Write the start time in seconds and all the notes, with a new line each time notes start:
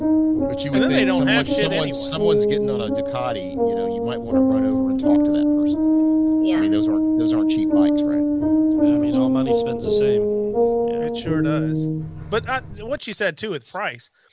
0.00 D#4
0.39 C#4
0.72 C4
1.47 C#4
2.16 G#3
2.87 C#4
3.56 A#3
4.30 C4
5.02 D4
5.72 D#4
7.69 D4
8.41 D#4
8.77 D4
9.12 C4
9.46 A#3
9.84 G#3
10.53 A#3
11.26 D#3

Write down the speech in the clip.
But you would then they think don't someone, have shit someone's, anyway. someone's getting on a Ducati. You know, you might want to run over and talk to that person. yeah I mean, those aren't those aren't cheap bikes, right? Yeah, I mean, all money spends the same. Yeah. It sure does. But I, what you said too with price,